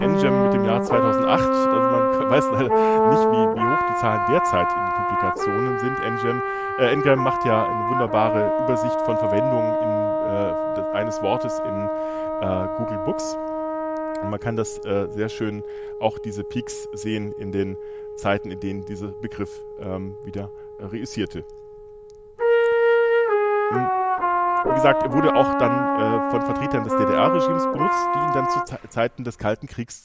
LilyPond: \new Staff \with { instrumentName = "trombone" } { \time 4/4 \tempo 4 = 67 g4 c'2 a4 | f'2 g'2 | f'4 dis'2.~ | dis'1 |
gis'1~ | gis'1~ | gis'4 ais'4 gis'8 fis'8 f'8 dis'8 | cis'2 c'4 f'4 | }